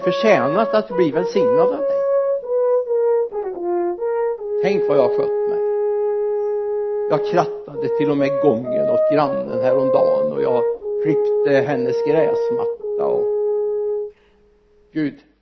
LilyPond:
\new Staff \with { instrumentName = "horn" } { \time 4/4 \tempo 4 = 136 cis''2 b'8 ais'8 b'4 | cis''4. b'4 ais'4 gis'16 fis'16 | f'4 ais'4 gis'2~ | gis'1~ |
gis'4. ais'4 cis''4 dis''8~ | dis''4 cis''8 c''2 ais'8~ | ais'8 gis'2 ais'4.~ | ais'4 gis'2. | }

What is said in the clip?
förtjänat att bli välsignad av dig. Tänk vad jag har skött mig jag krattade till och med gången åt grannen häromdagen och jag klippte hennes gräsmatta och Gud